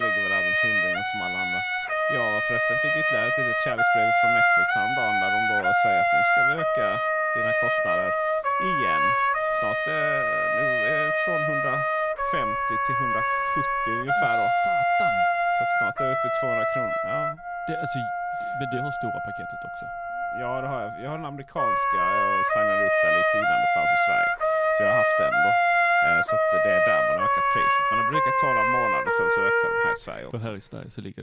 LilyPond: \new Staff \with { instrumentName = "trumpet" } { \time 4/4 \tempo 4 = 64 dis''4 fis''4 dis''2 | f''4 fis''4 f''4 dis''4~ | dis''4 cis''4 dis''2~ | dis''4 cis''2 f''4~ |
f''4 e''4. f''4.~ | f''2. cis''4 | dis''4 f''4 dis''4 f''4 | dis''4 cis''4 c''4 ais'4 | }